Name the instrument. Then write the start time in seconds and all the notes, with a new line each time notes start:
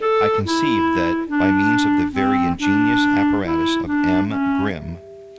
clarinet
0.00 A4
0.44 E4
1.28 D4
2.12 C4
2.59 D4
3.43 E4
3.85 D4
4.27 C#4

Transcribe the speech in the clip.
I conceived that by means of the very ingenious apparatus of M. Grimm,